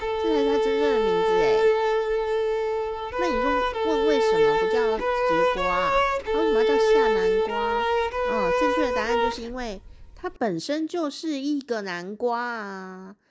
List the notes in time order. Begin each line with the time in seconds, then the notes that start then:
0.00 A4
3.12 B4
3.73 A4
5.00 B4
5.57 C#5
6.25 A4
7.48 A#4
8.11 B4
9.04 A#4